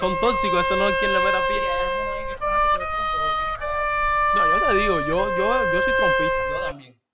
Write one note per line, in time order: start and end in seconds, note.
0.00 2.37 C5
2.40 2.78 D5
2.78 3.57 D#5
3.60 5.15 D5
5.15 6.72 C5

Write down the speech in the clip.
son tóxicos, eso no hay quien le meta Sí, pie. hay alguno ahí que es fanático de Trump, pero lo tiene callado. No, yo te digo, yo, yo, yo soy trompista. Yo también.